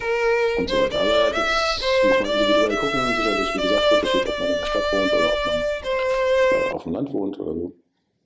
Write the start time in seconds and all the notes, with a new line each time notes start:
0.00 A#4
0.67 C5
0.91 D5
1.32 E5
1.81 C5
2.24 D5
2.69 E5
3.58 D5
4.03 C5
4.25 D5
5.83 C5